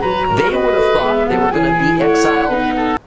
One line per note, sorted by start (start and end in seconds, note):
0.00 0.52 F#3
0.00 1.01 F#4
0.00 0.26 B4
0.00 0.50 A#5
0.29 0.51 A#4
0.51 0.74 B3
0.51 1.26 B4
0.51 1.01 D#5
0.74 0.99 A3
1.01 1.26 G#3
1.01 1.50 B3
1.01 1.27 E5
1.27 1.50 F#3
1.27 1.52 A4
1.27 1.50 F#5
1.50 1.99 E3
1.50 2.51 E4
1.50 1.99 G#4
1.50 1.99 G#5
1.99 2.48 A3
1.99 2.48 C#5
1.99 2.97 F#5
2.48 2.97 B3
2.48 2.97 D#4
2.48 2.73 B4
2.76 2.97 A4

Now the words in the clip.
They would have thought they were going to be exiled